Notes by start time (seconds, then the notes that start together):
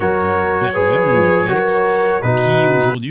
0.00 F#3 F#4 A#4 C#5
0.73 G#4 B4
1.11 F3
1.48 F#3 F#4 A#4
2.22 B2 D#4 F#4 B4